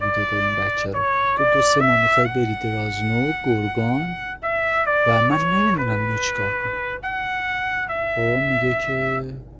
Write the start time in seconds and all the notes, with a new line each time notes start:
0.00 D5
0.93 C#5
1.37 D5
1.80 E5
2.24 F#5
4.41 E5
4.86 D5
5.30 C#5
5.77 B4
7.02 F#5
7.88 E5